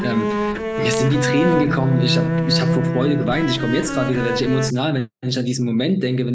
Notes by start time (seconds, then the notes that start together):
0.00 G#3
0.57 A3
1.12 B3
1.66 E3
3.35 E4
3.58 D#4
3.86 C#4
4.15 B3
4.45 A3